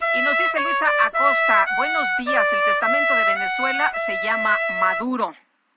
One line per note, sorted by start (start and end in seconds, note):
0.01 0.55 E5
0.55 0.83 C#5
0.84 1.12 D5
1.13 1.65 E5
1.65 2.21 F#5
2.26 2.81 D5
2.81 3.36 E5
3.36 3.92 F#5
3.93 5.05 E5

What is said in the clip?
Y nos dice Luisa Acosta, buenos días, el testamento de Venezuela se llama Maduro.